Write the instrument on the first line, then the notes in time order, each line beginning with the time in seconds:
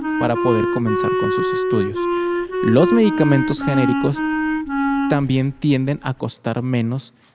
clarinet
0.00 D#4
0.31 F4
0.82 F#4
1.92 F4
2.48 F#4
2.75 F4
3.00 D#4
3.56 C#4
4.11 D#4
4.64 C#4